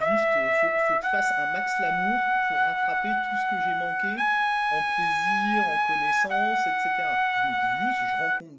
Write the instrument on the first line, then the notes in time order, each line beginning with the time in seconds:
trumpet
0.00 E5
1.02 F#5
4.17 G#5
6.29 F#5